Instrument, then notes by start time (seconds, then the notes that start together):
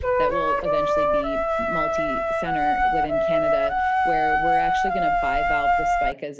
flute
0.02 B4
0.30 C#5
0.63 D5
1.23 E5
2.45 F#5
3.08 E5
3.68 F#5
4.89 F5